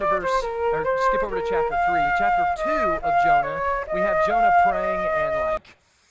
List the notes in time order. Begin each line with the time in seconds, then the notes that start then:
0.00 D5
0.22 C5
0.41 A#4
0.84 C5
1.30 A#4
1.70 F5
2.56 D#5
3.02 F5
3.42 C#5
3.87 D#5
4.30 F5
4.72 D#5